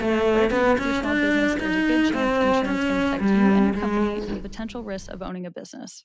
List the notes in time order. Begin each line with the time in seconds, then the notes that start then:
0.00 A3
0.50 B3
0.78 C#4
1.04 D4
1.59 D#4
2.13 C4
2.65 C#4
3.19 G3
3.74 G#3